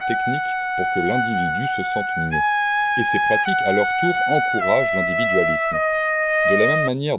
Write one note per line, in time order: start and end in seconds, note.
0.00 2.30 F#5
2.30 3.45 G#5
3.45 4.60 F#5
4.60 5.73 E5
5.73 6.88 D#5